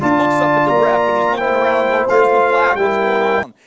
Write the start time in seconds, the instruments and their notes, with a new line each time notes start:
0.00 tuba D4, trombone F4, horn D5, trumpet A5
0.67 tuba A#3, trumpet A#5
1.36 trombone E4, horn C5, trumpet G5
2.08 tuba A3, trombone F4, trumpet F5
2.74 tuba G3, trombone E4, horn A#4, trumpet G5